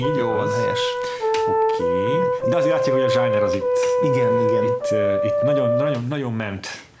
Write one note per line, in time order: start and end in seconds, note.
0.01 1.19 B4
1.19 1.79 A4
1.79 2.39 B4
2.41 3.59 C5
3.59 4.79 B4
4.81 6.01 D5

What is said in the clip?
Így Jó, van, helyes. Oké. Okay. De azért látszik, hogy a zsáner az itt... Igen, igen. Itt, uh, itt nagyon, nagyon, nagyon ment